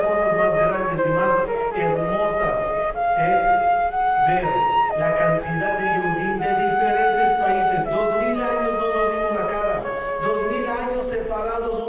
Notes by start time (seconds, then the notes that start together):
0.00 D#5
0.71 C#5
0.97 C5
1.46 A#4
1.71 G#4
1.94 D#5
2.94 F5
3.90 F#5
4.42 A#5
4.90 D#5
5.41 G#5
6.37 F#5
7.85 E5
8.34 D#5
9.82 C#5